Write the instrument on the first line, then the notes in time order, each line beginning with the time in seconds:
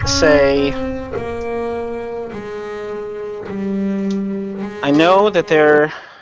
double bass
0.01 C#4
0.55 C4
1.16 A#3
2.32 G#3
3.48 G3
4.62 G#3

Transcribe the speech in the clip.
say. I know that there